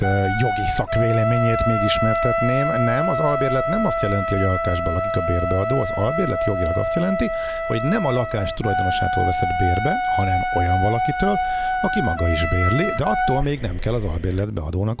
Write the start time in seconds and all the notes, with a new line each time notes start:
0.01 F#5
0.86 E5
8.60 F#5
12.16 E5
13.02 F#5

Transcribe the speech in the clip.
eh, jogi szakvéleményét még ismertetném. Nem, az albérlet nem azt jelenti, hogy a lakásban lakik a bérbeadó, az albérlet jogilag azt jelenti, hogy nem a lakás tulajdonosától veszed bérbe, hanem olyan valakitől, aki maga is bérli, de attól még nem kell az albérletbeadónak